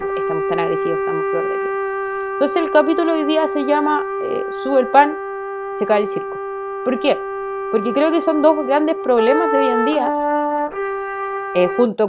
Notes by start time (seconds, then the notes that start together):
0.00 G4
9.17 A4
9.93 D4
10.71 G4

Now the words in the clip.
estamos tan agresivos, estamos flor de piel. Entonces el capítulo de hoy día se llama eh, Sube el pan, se cae el circo. ¿Por qué? Porque creo que son dos grandes problemas de hoy en día, eh, junto